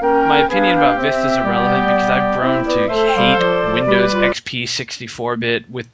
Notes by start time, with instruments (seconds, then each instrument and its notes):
0.00 bassoon A#3, clarinet C#4, oboe A#4, flute G5
0.46 bassoon B3, clarinet D4, oboe G#4, flute F5
0.74 oboe G4
0.96 bassoon C4, clarinet C4, flute E5
1.43 bassoon G3, clarinet B3, flute D5
2.39 bassoon C4, clarinet E4, flute E5
2.65 bassoon B3, flute D5
2.87 bassoon A3, clarinet A4, oboe C5, flute E5
3.14 bassoon G3, flute F5
3.37 bassoon F3, flute D5
3.85 bassoon G3, clarinet G4, oboe B4
4.11 clarinet F4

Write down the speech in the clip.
My opinion about Vista is irrelevant because I've grown to hate Windows XP 64-bit with